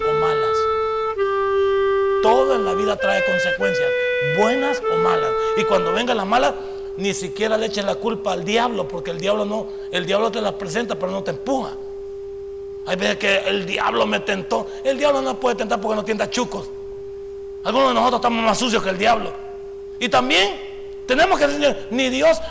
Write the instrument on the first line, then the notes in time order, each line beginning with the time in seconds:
clarinet
0.00 A4
1.16 G4
2.98 C5
3.59 B4
4.82 A4
6.01 G4